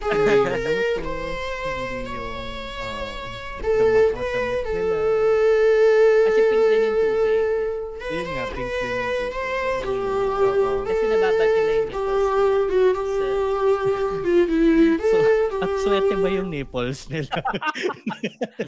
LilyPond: \new Staff \with { instrumentName = "viola" } { \time 4/4 \tempo 4 = 116 gis'4 ais'4 c''2 | cis''2. a'4 | b'4 a'2.~ | a'2.~ a'8 b'8 |
c''8 b'4. c''4 g'4~ | g'4 a'2 g'4~ | g'8 fis'8 g'2~ g'8 f'8 | e'4 a'4 g'2 | }